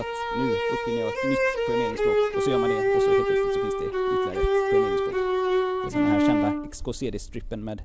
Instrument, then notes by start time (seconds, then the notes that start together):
violin
0.00 A#4
1.15 C5
1.54 A#4
1.97 G#4
2.33 G4
3.91 F#4
4.34 G4
5.12 F#4
5.91 D4